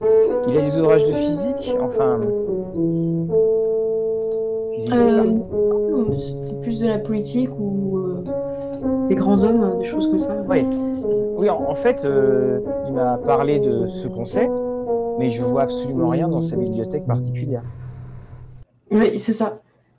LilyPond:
\new Staff \with { instrumentName = "tuba" } { \time 4/4 \tempo 4 = 109 a8 b8 cis'8 a8 d'8 cis'8 b8 a8 | gis8 fis8 e4 a2~ | a4 gis8 fis8 gis4 cis4~ | cis2. cis'4 |
c'4 ais4 dis'8 cis'8 c'4 | gis4 cis'4 gis4 cis'8 b8 | ais8 gis8 fis4 b4 ais4 | b4 e4 fis4 b,4 | }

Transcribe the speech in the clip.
Il a des ouvrages de physique, enfin. Physique Euh, c'est plus de la politique ou euh, des grands hommes, des choses comme ça. Oui. Mhm. Oui, en, en fait, euh, il m'a parlé de ce qu'on sait, mais je vois absolument rien dans sa bibliothèque particulière. Oui, c'est ça.